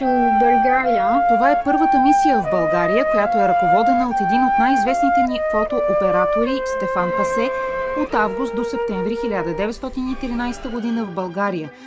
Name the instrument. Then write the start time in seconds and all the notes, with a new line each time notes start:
flute
0.00 G5
0.82 F5
1.64 G5
2.43 D#5
3.24 F5
4.09 G5
4.86 F5
5.27 D#5
5.68 D5
6.46 C5
8.10 A#4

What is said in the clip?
Това е първата мисия в България, която е ръководена от един от най-известните ни фотооператори Стефан Пасе, от август до септември 1913 година в България.